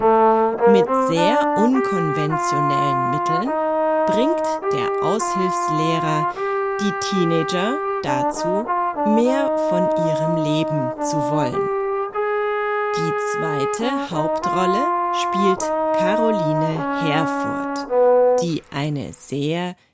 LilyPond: \new Staff \with { instrumentName = "trombone" } { \time 4/4 \tempo 4 = 104 a4 ais8 c'8 d'4 g'4 | f'2 dis'2 | g'4 f'2 g'4~ | g'2 d'8 dis'8 f'8 d'8 |
dis'2. d'4 | g'4 gis'2. | cis'8 dis'8 f'2 dis'4~ | dis'4 cis'2 b4 | }